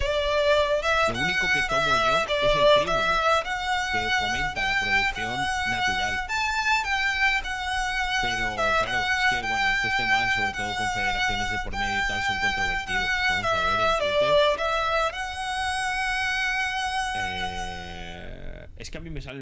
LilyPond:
\new Staff \with { instrumentName = "violin" } { \time 4/4 \tempo 4 = 105 d''4. e''8 fis''4 e''4 | d''4 e''4 fis''2 | g''4 fis''2 a''4 | g''4 fis''2 e''8 fis''8~ |
fis''8 g''2 fis''4.~ | fis''8 g''2 fis''4 e''8~ | e''8 d''4 e''4 fis''4.~ | fis''1 | }